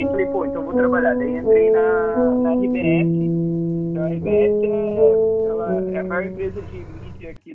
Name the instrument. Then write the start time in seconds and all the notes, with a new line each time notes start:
tuba
0.00 C#4
0.72 B3
1.44 A3
2.14 B3
2.80 E3
4.25 G#3
4.95 A3
5.66 F#3